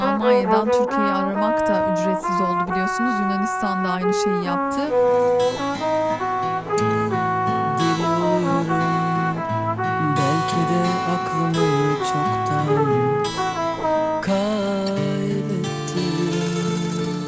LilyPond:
\new Staff \with { instrumentName = "trombone" } { \time 4/4 \tempo 4 = 135 cis'8 b8 a8 b8 cis'4 dis'4~ | dis'4 f'4 fis'2~ | fis'4 gis'4 cis'4 b4~ | b8 cis'8 dis'4 fis'4 gis'4 |
fis'2 e'8 dis'8 cis'8 fis'8~ | fis'4 e'4 fis'2~ | fis'2 gis'4 fis'4~ | fis'8 gis'16 a'16 gis'4 fis'8 e'8 dis'4 | }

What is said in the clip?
Almanya'dan Türkiye'yi aramak da ücretsiz oldu biliyorsunuz. Yunanistan da aynı şeyi yaptı. Deli oluyorum Belki de aklımı çoktan kaybettim